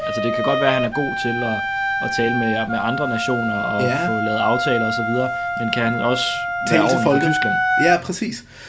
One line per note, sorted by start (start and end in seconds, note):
0.00 0.88 D#5
0.91 2.67 G5
2.67 7.08 F5
7.09 7.97 F#5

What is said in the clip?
Altså det kan godt være, at han er god til at, at tale med, med andre nationer og ja. få lavet aftaler osv., men kan han også tale være til folket. Tyskland? Ja, præcis.